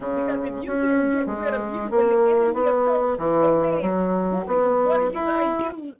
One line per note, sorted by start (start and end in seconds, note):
0.00 0.63 C#3
0.66 1.26 C#4
1.26 1.90 G#3
1.90 2.53 A#3
2.53 3.17 B3
3.17 3.81 E3
3.81 4.45 F#3
4.46 5.10 B3
5.14 5.72 E4